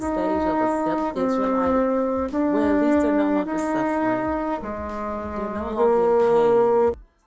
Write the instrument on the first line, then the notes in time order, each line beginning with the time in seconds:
bassoon
0.00 D#4
1.14 C4
2.31 D4
3.45 D#4
4.62 G#3
5.76 A#3